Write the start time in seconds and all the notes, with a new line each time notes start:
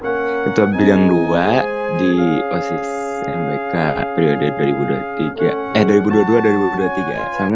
0.00 A#3 C#4 A#4 F#5
0.72 C4 D#4 G#4 G#5
1.42 G#3 G#4 C5
2.15 C#4 C#5 F5
5.35 A3 C#4 F#5
5.72 G#3
6.07 F#3 F#4 A5
6.79 C#4 G#5
7.16 F4
7.32 B4